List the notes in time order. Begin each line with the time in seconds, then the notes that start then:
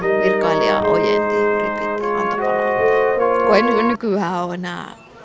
0.00 G3 D#4 A#4 D#5
0.41 C#5
0.80 G#3 G#4 C5
1.99 F4 C#5
2.37 F#4 C5 D#5
2.77 A3
3.15 A#3 F4 C#5
3.57 A#4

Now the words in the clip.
Virkailija ojenti, ripiti, antoi palautteen. Kun ei nykyään ole enää